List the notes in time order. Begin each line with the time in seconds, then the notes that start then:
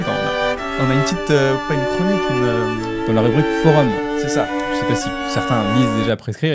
0.00 B3 G4 D5 G5
0.57 C#4 E5 A5
1.14 D4 D5
1.68 F#4
2.75 C#4 E4 A4
3.31 G5
3.90 D4 F#5
4.47 B4
5.00 A#3 C#4 C#5